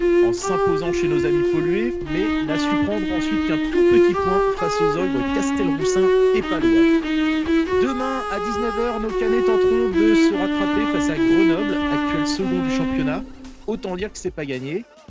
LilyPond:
\new Staff \with { instrumentName = "viola" } { \time 4/4 \tempo 4 = 145 f'4 g'4 f'2~ | f'4 dis'4 d'4 dis'4~ | dis'4 f'4 g'4 gis'4 | cis'2 fis'4. dis'8 |
e'4 dis'4 e'8 fis'8 gis'4~ | gis'2 fis'2 | e'4 d'2 e'4 | d'2 c'2 | }